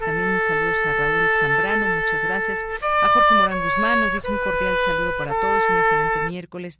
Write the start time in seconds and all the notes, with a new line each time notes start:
0.00 A4
2.81 D5
3.49 C#5
4.23 B4
5.29 A4